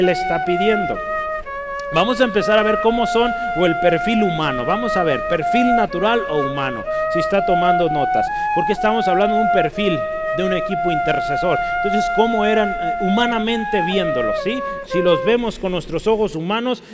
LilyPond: \new Staff \with { instrumentName = "flute" } { \time 4/4 \tempo 4 = 125 fis''4 f''4 dis''4 cis''4~ | cis''4 dis''4 f''2~ | f''4~ f''16 dis''2 f''8.~ | f''16 cis''2 dis''4 f''8.~ |
f''16 fis''4 gis''4 fis''4 f''8.~ | f''16 dis''2 f''4.~ f''16~ | f''1 | gis''4 dis''4 cis''4 c''4 | }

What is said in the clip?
él está pidiendo. Vamos a empezar a ver cómo son o el perfil humano. Vamos a ver, perfil natural o humano, si está tomando notas. Porque estamos hablando de un perfil de un equipo intercesor. Entonces, ¿cómo eran eh, humanamente viéndolos? ¿sí? Si los vemos con nuestros ojos humanos,